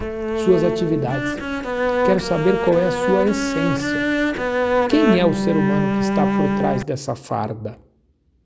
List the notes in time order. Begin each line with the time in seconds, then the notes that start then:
0.00 A3
1.10 D4
1.40 C#4
1.64 B3
2.19 A#3
2.73 B3
3.27 C#4
3.80 D4
4.37 B3
4.90 A3
5.17 G3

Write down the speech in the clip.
suas atividades. Quero saber qual é a sua essência. Quem é o ser humano que está por trás dessa farda?